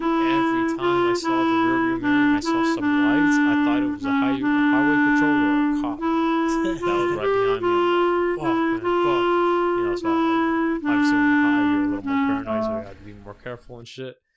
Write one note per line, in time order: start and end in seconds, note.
0.00 0.79 E4
0.79 1.19 F4
1.21 2.00 E4
2.00 2.40 D4
2.42 2.78 E4
2.78 3.98 D4
3.99 4.39 C#4
4.39 5.98 D4
5.98 6.78 E4
6.78 7.18 F4
7.19 7.59 G4
7.59 8.39 F4
8.39 8.79 E4
8.81 10.00 F4
10.00 10.80 E4
10.80 12.00 D4
12.01 12.41 C#4
12.43 12.83 A3